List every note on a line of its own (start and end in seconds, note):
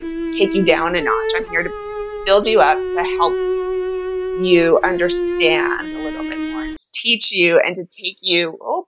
0.02 0.97 E4
0.97 1.46 A4
1.47 2.43 G#4
2.43 4.81 F#4
4.81 5.78 F4
5.78 6.75 D#4